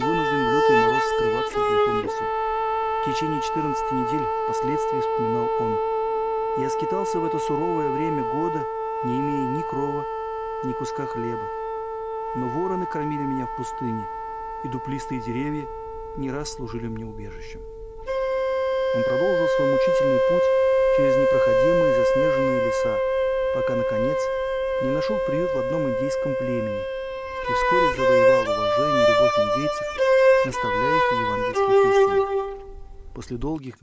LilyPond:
\new Staff \with { instrumentName = "violin" } { \time 4/4 \tempo 4 = 59 a'4. gis'8 a'2~ | a'1~ | a'1~ | a'1~ |
a'4.~ a'16 c''2~ c''16~ | c''1~ | c''2. b'8 c''8 | d''4. c''8 b'4 g'4 | }